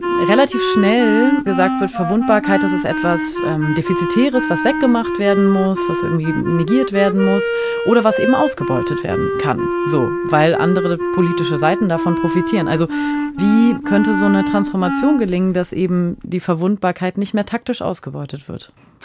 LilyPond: \new Staff \with { instrumentName = "clarinet" } { \time 4/4 \tempo 4 = 126 f'4 fis'4 d'4 c'4 | ais8 c'8 d'4 dis'4 f'8 dis'8 | f'4 dis'4. f'8 g'4 | f'4 dis'8 f'8 g'8 gis'8 ais'4~ |
ais'4 c''4 f'4 g'4 | f'2 g'4 f'4~ | f'4 e'2 d'4 | cis'4 d'2 cis'4 | }